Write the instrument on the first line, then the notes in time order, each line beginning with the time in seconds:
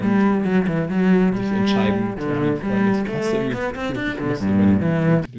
cello
0.01 G3
0.44 F#3
0.67 E3
0.89 F#3
1.32 G3
2.16 D3
2.62 G3
3.07 A3
3.53 B3
3.75 C4
3.95 D4
4.18 D3
4.40 G2
4.80 E3